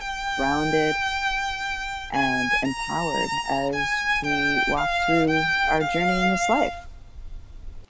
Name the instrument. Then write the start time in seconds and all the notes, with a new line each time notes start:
violin
0.00 G5
2.14 G#5
2.64 A#5
3.72 G#5
4.23 G5
4.77 F5
5.27 G5
5.80 F5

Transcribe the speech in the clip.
grounded, and empowered as we walk through our journey in this life.